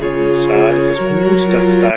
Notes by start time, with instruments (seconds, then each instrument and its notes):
0.00 cello C#3, viola F4, violin G#4 C#5
0.94 cello F#3, viola F#4, violin A#4
1.46 viola F4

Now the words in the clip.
Und da ist es gut, dass es da